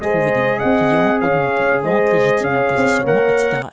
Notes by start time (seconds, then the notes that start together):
0.00 G#3 G#4 C5 D#5
0.58 C4 D#5 F#5
1.20 C#4 C#5 F5
1.82 G#3 C5 D#5
2.40 C#4 C#5 F5
2.76 C4
3.04 A#3 A#4 F#5